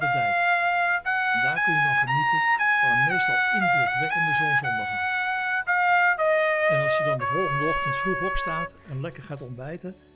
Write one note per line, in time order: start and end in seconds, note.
0.00 1.03 F5
1.04 1.55 F#5
1.55 2.06 G#5
2.07 2.58 A#5
2.58 3.10 G#5
3.10 3.61 F#5
3.61 3.86 F5
3.86 4.10 F#5
4.10 4.61 G#5
4.63 5.65 F#5
5.66 6.17 F5
6.17 7.19 D#5
7.19 8.73 C#5